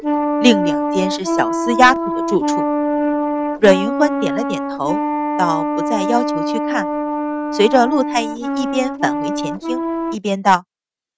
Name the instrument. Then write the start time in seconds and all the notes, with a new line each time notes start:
saxophone
0.00 D4
1.21 E4
2.38 D4
3.58 C#4
4.80 D4
8.37 C#4
8.96 D4
9.58 E4